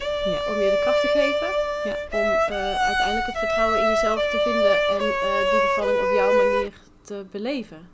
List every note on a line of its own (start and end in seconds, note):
0.00 2.07 D5
2.11 2.51 E5
2.51 3.34 F#5
3.34 4.16 E5
4.16 4.99 D5
4.99 5.81 C#5
5.81 6.64 B4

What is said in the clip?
Ja. om je de kracht te geven, Ja. om eh, uiteindelijk het vertrouwen in jezelf te vinden en eh, die bevalling op jouw manier te beleven.